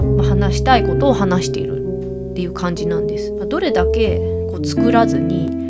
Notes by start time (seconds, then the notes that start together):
0.00 G#3
0.93 C#3
1.83 F#3
2.74 G#3
3.67 A3
4.55 D3